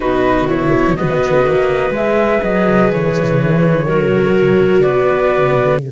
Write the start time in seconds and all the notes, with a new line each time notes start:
0.00 B2 D#4 F#4 B4
0.47 E4 C#5
0.96 B3 F#4 B4 D#5
1.46 A#3
1.90 G#3 E5
1.97 G#4
2.43 F#3 D#5
2.92 E3 C#5
3.85 F#3 F#4 A#4
4.81 B3 B4 D5